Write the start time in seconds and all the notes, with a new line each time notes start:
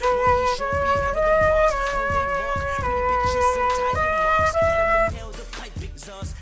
0.01 B4
0.57 C#5
1.14 D#5
1.70 C#5
2.82 B4
3.95 D#5
4.53 E5